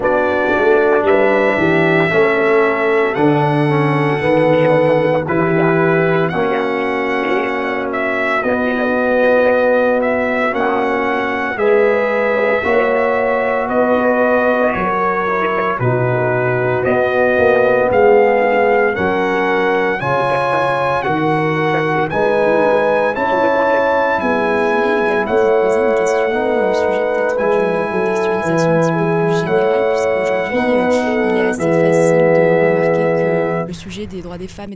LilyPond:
<<
  \new Staff \with { instrumentName = "trumpet" } { \time 4/4 \tempo 4 = 57 d''4 e''2 fis''4~ | fis''4 b'4 fis''4. e''8 | dis''4. e''8 fis''4 e''4~ | e''4 dis''4 cis''4 b'4 |
dis''4 f''4 fis''4 gis''4 | fis''4 gis''4 a''4 gis''4 | fis''2 gis''2 | fis''2 e''2 | }
  \new Staff \with { instrumentName = "horn" } { \time 4/4 fis'4 b'8 g'8 a'2~ | a'4 g'4 fis'2~ | fis'2. b'4 | cis''4 b'4 ais'4 fis'4~ |
fis'4 gis'4 ais'4 cis''4 | ais'4 b'4 cis''4 gis'4 | cis''4 b'4. a'8 b'8 gis'8 | cis''4 b'8 a'8 gis'2 | }
  \new Staff \with { instrumentName = "trombone" } { \time 4/4 d'2 cis'4 d'8 cis'8 | b4 e'4 cis'2 | b2 cis'4 gis'4 | fis'2~ fis'8 e'8 dis'4 |
b2 cis'4 f'4 | fis'4 dis'4 e'2~ | e'4 dis'4 e'2~ | e'4 dis'4 b2 | }
  \new Staff \with { instrumentName = "tuba" } { \time 4/4 b8 a8 g8 e8 a4 d4 | dis4 e4 ais2 | b2 ais4 gis4 | ais4 b4 fis4 b,4 |
b8 ais8 gis4 fis4 cis4 | dis4 gis4 cis'4 b4 | a2 gis8 fis8 e4 | a4 b4 e2 | }
>>